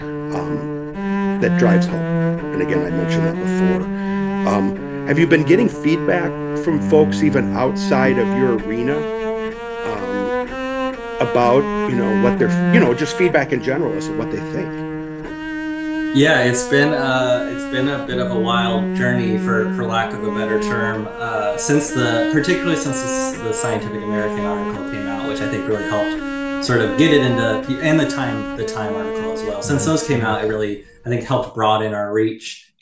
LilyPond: \new Staff \with { instrumentName = "cello" } { \time 4/4 \tempo 4 = 63 d4 g8 f8 e8 d8 e8 fis8 | g4 cis4 d4 g,4 | g4 a4 ais8 b8 c'8 ais8 | gis8 g8 f8 ais8 dis2 |
dis'4 b4 cis'4 fis4~ | fis4 gis4 ais4 dis'8 cis'8 | c'8 ais8 gis4 cis'4 dis'8 cis'8 | c'4 cis'4 a4 ais4 | }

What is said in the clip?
um, that drives hope. And again, I mentioned that before. Um, have you been getting feedback from folks even outside of your arena um, about you know what they're you know just feedback in general as to what they think? Yeah, it's been uh it's been a bit of a wild journey for for lack of a better term uh since the particularly since this, the Scientific American article came out, which I think really helped sort of get it into and the time the time article as well. Since mm-hmm. those came out, it really I think helped broaden our reach.